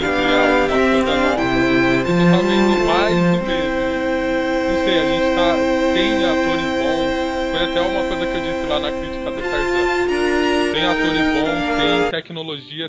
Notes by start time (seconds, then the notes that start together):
0.00 B3 D4 G4 F5
0.68 C4 E5
1.05 D4 F5
1.36 C3 E4 C5 G5
2.04 F3 F4 A5
2.39 G3
2.78 A3
3.08 F3
3.40 C4 G5
3.46 E4
9.40 F4 A5
10.08 D4 A#4 A#5
10.75 D#4 G5
11.44 A#3 D4 F5
11.79 G#4